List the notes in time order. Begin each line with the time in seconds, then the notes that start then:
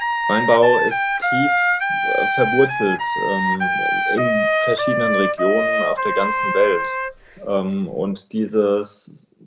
0.00 A#5
0.62 A5
0.90 G5
1.21 F5
1.80 G5
2.68 G#5
2.99 A#5
3.59 G5
4.17 D#5
4.77 D5
5.38 D#5
5.96 C5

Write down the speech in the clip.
Weinbau ist tief verwurzelt ähm, in verschiedenen Regionen auf der ganzen Welt. Ähm, und dieses,